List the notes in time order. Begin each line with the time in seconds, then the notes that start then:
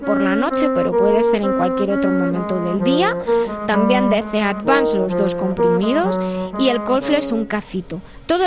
0.00 C#4
0.49 C4
0.90 A#3
1.42 C4
1.87 C#4
2.32 G#3
2.78 F3
3.25 A#3
3.45 G#3
3.71 G3
4.18 G#3
4.63 D#3
5.08 F3
5.56 A#3
5.81 G#3
6.03 F#3
6.52 G#3
6.98 C#3